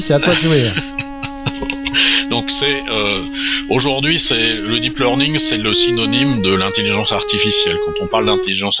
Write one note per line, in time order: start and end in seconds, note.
0.00 0.71 D#4
0.72 4.24 C#4
4.24 4.95 D#4
4.95 5.28 C#4
5.28 5.63 D#4
5.69 6.01 F4
6.01 6.36 C#4
6.36 7.05 A#4
7.05 8.11 G#4
8.11 8.46 F#4